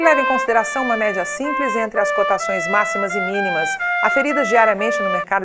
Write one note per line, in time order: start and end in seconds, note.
0.01 0.47 C5
0.47 1.42 D5
1.43 1.90 C5
1.94 2.39 D5
2.39 3.09 E5
3.09 3.32 F5
3.33 3.79 G5
3.79 4.26 F5
4.28 4.76 E5
4.78 5.24 D5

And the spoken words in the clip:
leva em consideração uma média simples entre as cotações máximas e mínimas, aferidas diariamente no mercado